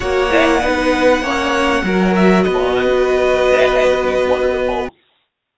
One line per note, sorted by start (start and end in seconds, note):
0.00 0.62 A#3
0.00 0.30 F#4
0.00 0.61 C#5
0.00 2.14 F#5
0.30 0.61 E4
0.61 1.21 B3
0.61 1.22 D#4
0.61 1.22 B4
1.21 1.82 A#3
1.21 1.85 C#4
1.21 1.84 C#5
1.83 2.45 F#3
1.83 4.89 F#4
1.83 2.44 A#4
2.15 2.43 E5
2.43 4.89 B3
2.43 4.89 B4
2.43 4.87 D#5